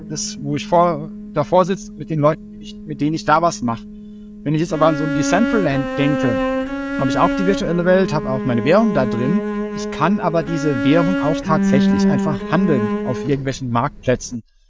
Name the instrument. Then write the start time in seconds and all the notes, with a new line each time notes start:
cello
0.00 G#3
4.74 C#4
5.73 C4
6.66 C#4
7.62 G#3
10.47 C#4
11.45 G3
12.38 G#3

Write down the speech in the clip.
das, wo ich vor, davor sitze mit den Leuten, mit denen ich da was mache. Wenn ich jetzt aber an so ein Decentraland denke, habe ich auch die virtuelle Welt, habe auch meine Währung da drin. Ich kann aber diese Währung auch tatsächlich einfach handeln auf irgendwelchen Marktplätzen.